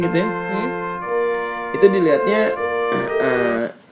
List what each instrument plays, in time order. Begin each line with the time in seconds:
0.00 tuba F3, trombone F4, horn A4, trumpet C5
1.00 tuba A#3, horn A#4, trumpet D5
2.03 tuba A3, horn C5, trumpet C5
2.56 tuba A#3, horn A#4, trumpet D5
3.07 tuba A3, trombone G4, trumpet D#5
3.35 tuba G3